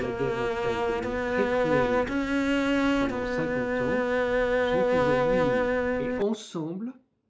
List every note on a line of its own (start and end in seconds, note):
0.00 1.03 A#3
1.03 2.06 B3
2.08 3.09 C#4
3.09 6.20 B3